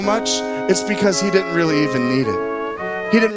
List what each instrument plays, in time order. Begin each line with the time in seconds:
0.00 tuba C4, trombone D#4, horn G#4, trumpet F#5
1.08 tuba C#4, trombone C#4, trumpet E5
1.65 tuba G#3, trombone C4, trumpet D#5
1.92 horn F#4
2.20 tuba A3, trombone C#4, horn E4, trumpet C#5
2.76 tuba F#3, trombone F#4, horn A4, trumpet D#5
3.04 trombone E4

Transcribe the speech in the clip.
much? It's because he didn't really even need it. He didn't